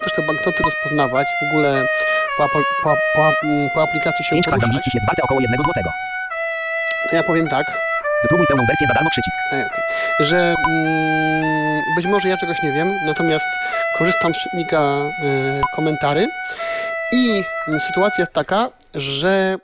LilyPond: \new Staff \with { instrumentName = "trumpet" } { \time 4/4 \tempo 4 = 105 dis''2 f''4 dis''4 | cis''4 dis''4 f''2 | fis''2. e''4~ | e''4 fis''8 e''8 d''4 g''4 |
fis''4 e''4 fis''4 g''4 | a''4 g''2 fis''4 | e''4 fis''2.~ | fis''4 e''2 fis''4 | }